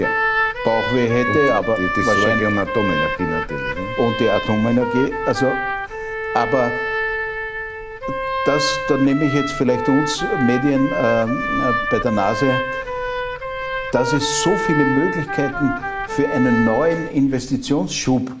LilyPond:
\new Staff \with { instrumentName = "oboe" } { \time 4/4 \tempo 4 = 112 a'4 b'4 cis''4 d''4~ | d''4 c''4 a'8 b'8 c''4~ | c''4 ais'8 a'8 g'4 a'4~ | a'2. c''4~ |
c''4 e''4 a'4 g'4 | c''4 d''4. c''4. | b'4 c''4 ais'8 a'4.~ | a'8 g'8 f'8 g'8 a'2 | }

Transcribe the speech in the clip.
ja. Bauchweh hätte, und aber die, die Sorge um Atomenergie natürlich. Ne? Und die Atomenergie, also aber das, da nehme ich jetzt vielleicht uns Medien äh, bei der Nase dass es so viele Möglichkeiten für einen neuen Investitionsschub